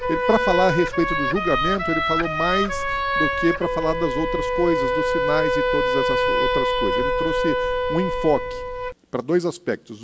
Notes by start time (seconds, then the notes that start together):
0.00 B4
0.92 C#5
1.34 D#5
1.78 E5
2.23 D#5
2.68 C#5
3.60 B4